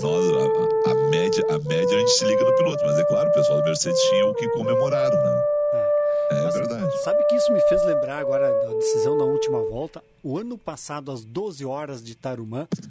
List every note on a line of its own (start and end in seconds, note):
0.00 1.62 A4
1.65 2.17 B4
2.17 2.71 C5
2.72 3.80 D5
3.83 4.34 C5
4.34 4.61 A#4
4.62 4.89 C5
4.89 6.78 D5
6.79 7.03 C#5
7.03 8.11 D5
8.14 8.68 C#5
8.68 9.76 A4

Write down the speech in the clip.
Nós, a, a, média, a média a gente se liga no piloto, mas é claro, o pessoal da Mercedes tinha o que comemorar, né? É, é verdade. Sabe que isso me fez lembrar agora da decisão na última volta? O ano passado, às 12 horas de Tarumã,